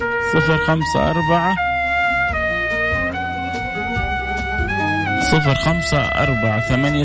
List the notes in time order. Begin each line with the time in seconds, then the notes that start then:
0.00 A#4
0.80 A#5
1.56 F5
2.33 D#5
3.13 F#5
4.68 G#5
5.06 F#5
5.44 E5